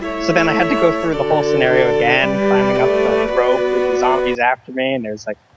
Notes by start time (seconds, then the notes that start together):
0.00 A3 E4 C#5 E5
1.11 D3 F#4 A4 D5
2.18 G3 G4 B4
2.76 A3
3.27 B3 F#4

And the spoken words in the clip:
so then i had to go through the whole scenario again climbing up the rope with the zombies after me and there's like